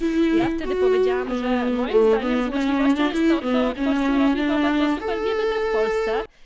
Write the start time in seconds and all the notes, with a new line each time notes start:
0.00 E4
0.63 F#4
1.27 B3
1.88 A3
2.20 B3
2.52 C#4
2.96 D4
3.12 E4
3.41 B3
3.76 C#4
4.36 D4
5.00 A4